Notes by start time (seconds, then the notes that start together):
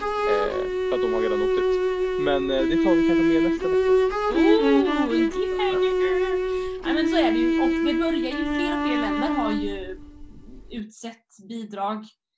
0.00 G#4
0.51 F#4
2.58 E4
3.61 F#4
4.10 G#4
4.34 E4
4.59 C#4
4.84 D4
5.10 E4
5.31 F#4
6.85 E4
8.30 D4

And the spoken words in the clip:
Eh, för att de har redan åkt ut. Men eh, det tar vi kanske med nästa vecka. Oh, en cliffhanger! Ja, men så är det ju. Och det börjar ju, fler och fler länder har ju utsett bidrag